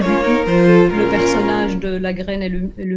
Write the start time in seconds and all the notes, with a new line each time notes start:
0.00 A#3 C#4 F4 C#5
0.23 D#4 A#4
0.46 F3 F4 C5
0.67 A4
0.88 A#2 F4 A#4
0.94 C#4